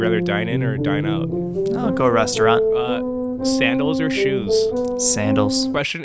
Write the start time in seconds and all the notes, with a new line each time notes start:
0.00 F3
0.50 C3
0.77 D3
1.02 E3
1.31 F3
1.54 G3
1.83 C4
2.07 B3
2.34 A3
2.86 B3
3.39 C4
4.16 G3
4.46 A3
4.71 B3
5.23 C4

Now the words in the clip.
rather dine in or dine out? I'll go restaurant. Uh, sandals or shoes? Sandals. Question